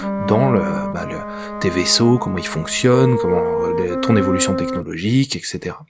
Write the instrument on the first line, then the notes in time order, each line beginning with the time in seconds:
bassoon
0.00 G3
0.95 G#3
2.90 A#3
3.87 C4